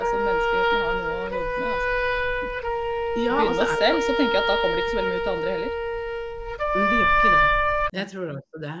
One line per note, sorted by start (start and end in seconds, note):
0.00 1.30 A#4
1.30 2.62 B4
2.63 6.58 A#4
6.58 7.90 D5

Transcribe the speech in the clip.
Altså, menneskeheten har noe å jobbe med. Altså. Ja, Begynner med oss selv, så tenker jeg at da kommer det ikke så veldig mye ut til andre heller. Men Det gjør ikke det. Jeg tror også det.